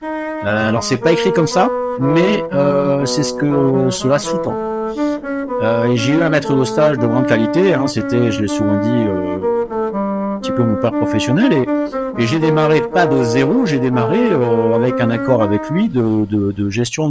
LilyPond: \new Staff \with { instrumentName = "bassoon" } { \time 4/4 \tempo 4 = 121 dis'4 gis4 ais4 b4 | e4 fis4 b,4 e8 fis8 | gis8 e8 a4 d'8 cis'8 b4 | cis'4 a4 d'2 |
cis'4 d'2 ais8 a8 | g4 c'4 d'4 dis'8 d'8 | c'8 gis8 ais4 dis2 | a4 ais4 c'8 cis'8 dis'4 | }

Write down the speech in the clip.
Euh, alors c'est pas écrit comme ça, mais euh, c'est ce que cela sous-tend. Euh, j'ai eu un maître de stage de grande qualité, hein, c'était, je l'ai souvent dit, euh, un petit peu mon père professionnel, et, et j'ai démarré pas de zéro, j'ai démarré avec un accord avec lui de, gestion